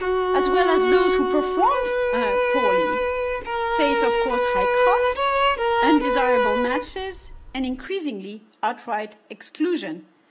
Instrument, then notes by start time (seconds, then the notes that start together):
violin
0.00 F#4
1.70 B4
3.45 A#4
4.29 B4
5.15 C#5
5.57 A#4
6.00 B4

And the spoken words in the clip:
as well as those who perform uh, poorly, face, of course, high costs, undesirable matches, and increasingly outright exclusion,